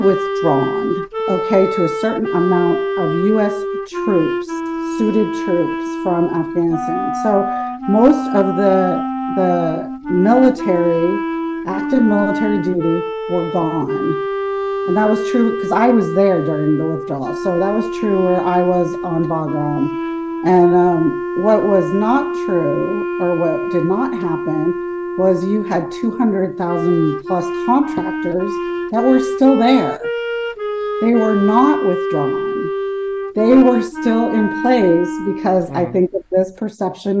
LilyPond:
\new Staff \with { instrumentName = "clarinet" } { \time 4/4 \tempo 4 = 54 g'4 a'4 g'4. f'8 | e'2 b4 c'4~ | c'4 d'8 e'4 d'4 a'8~ | a'8 g'2. f'8~ |
f'4. e'4 f'4.~ | f'1 | g'8 f'8 dis'8 f'8 g'8 a'8 ais'8 gis'8 | g'2 f'8 dis'4. | }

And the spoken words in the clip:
withdrawn, okay, to a certain amount of US troops, suited troops from Afghanistan. So most of the the military, active military duty were gone. And that was true because I was there during the withdrawal. So that was true where I was on Bagram. And um, what was not true or what did not happen was you had 200,000 plus contractors that were still there. They were not withdrawn. They were still in place because I Mhm. think of this perception